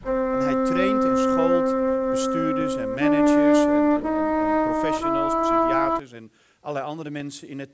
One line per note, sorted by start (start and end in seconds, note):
0.04 2.99 C4
2.99 3.99 D4
4.02 5.00 D#4
5.00 6.00 E4